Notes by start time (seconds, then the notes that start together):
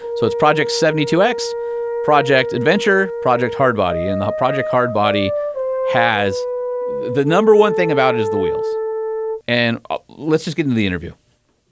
0.00 A#4
3.85 D#5
5.01 D5
5.55 C5
6.12 B4
7.23 A4